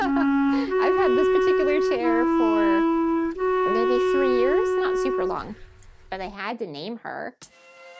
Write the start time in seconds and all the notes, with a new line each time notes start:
0.00 C#4
0.67 F#4
1.99 E4
3.35 F#4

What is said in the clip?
I've had this particular chair for maybe three years, not super long, but I had to name her.